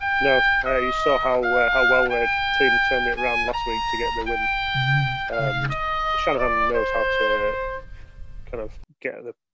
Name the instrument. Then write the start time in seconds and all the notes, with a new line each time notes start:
oboe
0.00 G5
0.65 D#5
1.42 F5
2.09 G5
3.16 G#5
3.53 A#5
4.26 G5
5.32 F5
5.69 D#5
6.38 D5
6.73 C5